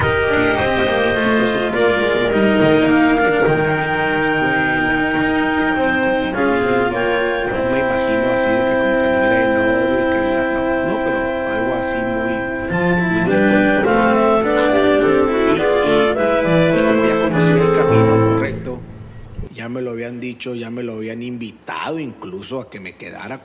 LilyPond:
<<
  \new Staff \with { instrumentName = "clarinet" } { \time 4/4 \tempo 4 = 104 dis''2. d''4 | dis''4 f''4 g''2~ | g''2. f''4 | g''1~ |
g''1~ | g''2 a''4 g''4 | f''8 e''8 d''4 a'4 d''4 | e''8 d''8 c''4 b'8 a'4. | }
  \new Staff \with { instrumentName = "clarinet" } { \time 4/4 ais'4 c''2 ais'4~ | ais'1~ | ais'2 c''4 gis'4 | cis''4 c''2.~ |
c''1~ | c''2. b'4 | a'4. g'4 fis'8 gis'8 a'8 | b'4. a'8 gis'4 e'4 | }
  \new Staff \with { instrumentName = "cello" } { \time 4/4 g'2 f'2 | dis'4. d'8 dis'2~ | dis'2. f'4~ | f'4 e'2.~ |
e'1~ | e'2 f'8 e'8 d'4 | c'4 d'4. e'8 f'4 | e'2 d'8 c'4. | }
  \new Staff \with { instrumentName = "double bass" } { \time 4/4 dis'8 d'8 c'8 ais8 a4 ais8 gis8 | g8 dis8 ais4 dis2~ | dis4 dis'4 c'4 cis'8 c'8 | ais4 c'2.~ |
c'1~ | c'2 f4 g4 | a4 b4 c'4 b8 a8 | gis8 e8 a4 e4 a,4 | }
>>